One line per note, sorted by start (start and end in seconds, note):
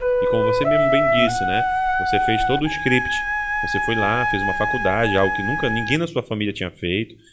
0.00 0.64 B4
0.64 1.27 E5
1.27 2.60 F#5
2.64 5.96 G#5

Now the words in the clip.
E como você mesmo bem disse, né? Você fez todo o script. Você foi lá, fez uma faculdade, algo que nunca ninguém na sua família tinha feito.